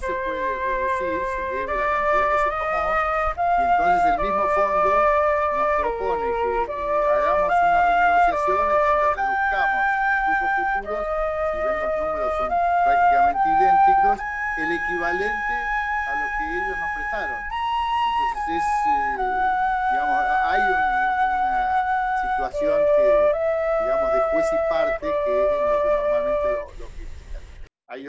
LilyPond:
\new Staff \with { instrumentName = "flute" } { \time 4/4 \tempo 4 = 72 c''2 d''4 dis''4 | f''4 d''2 ais'4 | d''4 f''4 d''4 g''4~ | g''4 dis''2 f''4 |
g''4 gis''2.~ | gis''4 ais''4 gis''4 fis''4~ | fis''2. d''4 | e''2 d''2 | }